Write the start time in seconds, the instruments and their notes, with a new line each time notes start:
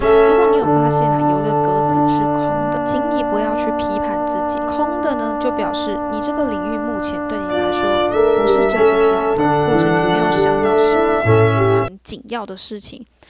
0.00 tuba A3, trombone C#4, horn A4, violin E5
0.62 tuba D3, trombone D4, violin F5
1.88 tuba D4
2.50 tuba A#3, horn A#4
7.49 horn F4, violin D5
8.11 tuba A3, horn A#4, violin E5
8.41 tuba G3
8.71 tuba A3, trombone C#4, horn A4
9.35 tuba D3, trombone D4, violin F#5
9.70 tuba E3
10.02 tuba F3
10.35 tuba G3
10.60 tuba A3, violin E5
10.92 horn E4
11.23 tuba A2, trombone C#4, horn A4
11.56 horn G4